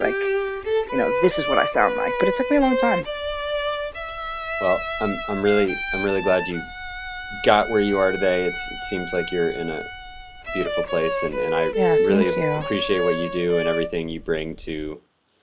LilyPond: \new Staff \with { instrumentName = "violin" } { \time 4/4 \tempo 4 = 138 g'4. a'8 b'4 d''4 | b'2 c''4 d''4~ | d''4 e''2.~ | e''8 f''8 g''4 a''4 fis''4~ |
fis''1~ | fis''1 | e''8 d''8 cis''4 b'4 a'4 | b'4 cis''2 d''4 | }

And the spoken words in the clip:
like, you know, this is what I sound like. But it took me a long time. Well, I'm I'm really I'm really glad you got where you are today. It's it seems like you're in a beautiful place, and and I Yeah, really you. appreciate what you do and everything you bring to